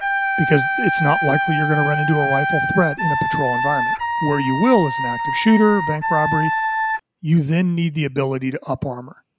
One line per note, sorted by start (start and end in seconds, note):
0.00 2.97 G5
2.97 3.97 A5
3.99 5.99 A#5
6.00 7.00 A5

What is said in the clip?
because it's not likely you're going to run into a rifle threat in a patrol environment where you will is an active shooter bank robbery you then need the ability to up armor